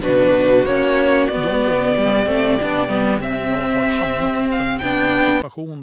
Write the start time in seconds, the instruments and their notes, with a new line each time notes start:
0.00 cello B2, viola D4, violin F#4 B4
0.64 cello A#3, viola C#4, violin C#5
1.27 cello B3, viola B3, violin D5
1.93 cello G3, violin G4
2.25 cello A3, viola C4
2.61 cello B3, viola D4
2.88 cello G3, viola B3
3.20 cello C4, viola C4, violin E5
4.51 violin F5
4.78 cello B3, viola D4, violin G5